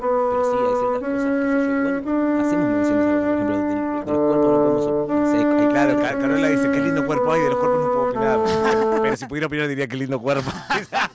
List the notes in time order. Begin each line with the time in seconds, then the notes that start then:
0.00 B3
1.00 C#4
2.04 D4
4.05 D3
5.07 D4
6.09 C#4
7.11 B3
8.14 A3